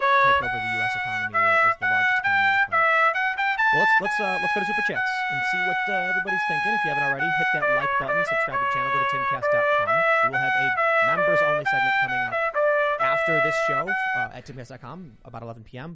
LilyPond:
\new Staff \with { instrumentName = "trumpet" } { \time 4/4 \tempo 4 = 134 cis''4 fis''2 e''4 | fis''4 g''4 e''4 fis''8 g''8 | a''4 gis''2 fis''4~ | fis''2 gis''2 |
fis''4 d''8 cis''8 d''8 e''8 cis''4~ | cis''4 d''4 e''4 fis''4 | e''4 d''4 g''4 fis''8 e''8 | d''4 e''2 fis''4 | }